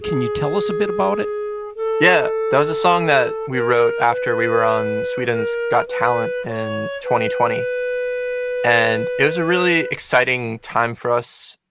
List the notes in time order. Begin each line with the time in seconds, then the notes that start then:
0.00 G#4
1.75 A4
3.51 A#4
4.09 B4
5.30 A#4
5.87 B4
6.47 C#5
7.03 B4